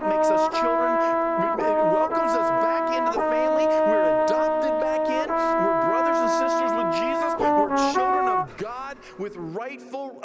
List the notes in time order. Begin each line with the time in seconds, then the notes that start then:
0.00 D#4
0.52 E4
1.59 D#4
2.10 E4
3.18 D#4
5.28 E4
7.41 D4
7.68 C#4
7.94 F#4